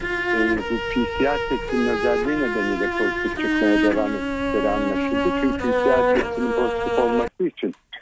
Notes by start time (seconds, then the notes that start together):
0.01 F4
0.58 A#4
1.68 G#4
2.25 F4
3.36 D#4
3.93 C#4
5.59 B3
6.21 A#3